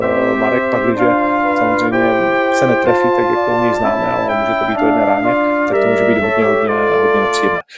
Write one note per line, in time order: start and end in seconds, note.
0.00 0.94 C4
0.00 0.96 G4
0.00 1.42 C5
0.00 0.96 E5
0.94 1.89 D4
0.94 1.91 F4
0.94 1.91 F5
1.42 1.90 B4
1.89 2.84 E4
1.89 2.84 G4
1.89 3.34 C5
1.89 2.87 G5
2.84 3.79 F4
2.84 3.81 F4
2.84 4.28 A5
3.34 3.81 D5
3.81 4.77 C#4
3.81 4.73 E4
3.81 5.22 E5
4.28 4.76 G5
4.73 5.21 D4
4.73 5.68 D4
4.73 5.72 F5
5.22 5.71 F4
5.22 6.18 D5
5.68 6.16 G3
5.68 6.19 A#4
5.68 6.67 E5
6.19 7.61 A3
6.19 6.43 A4
6.19 6.67 C#5
6.43 6.67 G4
6.67 7.61 F4
6.67 7.61 A4
6.67 7.61 D5